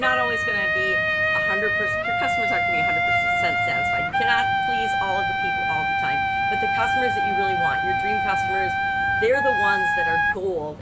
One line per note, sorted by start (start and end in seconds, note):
0.00 2.03 D#5
2.03 4.10 F5
4.12 9.29 G5
9.32 10.35 G#5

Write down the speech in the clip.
not always going to be 100% your customers aren't going to be 100% satisfied. You cannot please all of the people all the time. But the customers that you really want, your dream customers, they're the ones that are gold